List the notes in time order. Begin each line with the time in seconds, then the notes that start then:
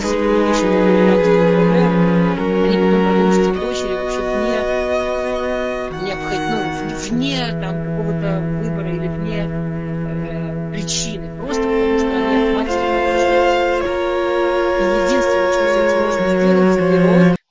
0.00 G#3 D#4 G#4 B4
0.61 F#3
1.19 F3 C#4
2.36 F#3 F#4 A#4
3.52 B3 D#5
5.90 D#3 F#5
7.08 E3 G#4 E5
11.47 A3 C4 A4
12.65 F4 C5 F5
13.80 A#4 C#5
13.87 A#3
15.58 G#3
16.18 F#3 F#4
16.78 F3 C5